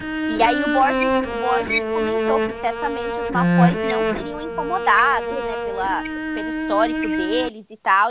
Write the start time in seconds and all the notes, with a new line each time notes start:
0.00 D#4
0.43 D4
0.82 C4
1.24 A#3
1.67 A3
2.50 A#3
3.33 F3
3.72 A3
4.18 A#3
5.85 D#4